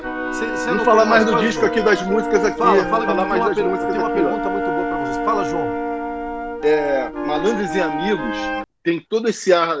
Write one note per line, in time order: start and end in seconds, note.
0.00 1.02 B2
0.00 2.03 D#4
0.00 1.54 F#4
0.00 1.00 B4
1.00 1.53 B3
1.00 1.51 D#5
1.54 1.80 A#3
1.54 2.05 B4
1.54 2.57 F5
1.81 2.06 G#3
2.05 2.55 A#3
2.05 2.55 D4
2.05 8.15 A#4
2.55 2.80 D#3
2.55 3.57 D#4
2.55 3.56 G5
2.81 3.03 F3
3.03 3.29 G3
3.30 3.56 D#3
3.56 6.63 A#3
3.56 6.59 D4
3.56 6.59 F5
6.59 7.10 D#4
6.59 7.12 D#4
6.59 7.10 G5
7.12 7.63 D4
7.12 7.62 F4
7.12 7.62 G#5
7.62 8.64 D#4
7.62 8.12 D#4
7.62 8.13 G5
8.12 8.63 G#3
8.12 8.64 C5
8.12 8.38 G#5
8.38 8.64 G5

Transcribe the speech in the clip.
Cê, cê Vamos falar mais do disco João? aqui, das músicas aqui. Fala, fala falar mais das per... músicas Eu tenho uma aqui, pergunta ó. muito boa para vocês. Fala, João. É, Malandros e Amigos tem todo esse ar.